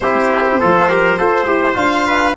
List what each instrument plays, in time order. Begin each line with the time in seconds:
0.00 tuba C4, trombone E4, trumpet G4, violin C5
0.60 tuba F3, trombone F4, trumpet A4
0.88 trombone G4, trumpet A#4
1.18 tuba F4, trombone A4, trumpet C5
1.45 tuba E4, trombone G4
1.74 tuba D4, trombone F4, violin F5
2.06 trumpet B4